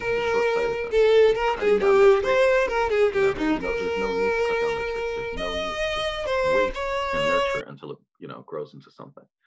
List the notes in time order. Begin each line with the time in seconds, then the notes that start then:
0.00 A#4
0.91 A4
1.34 A#4
1.60 G#4
1.80 G4
2.23 C5
2.67 A#4
2.90 G#4
3.13 G4
3.37 D#4
3.60 A#4
5.36 D#5
6.26 C5
6.74 C#5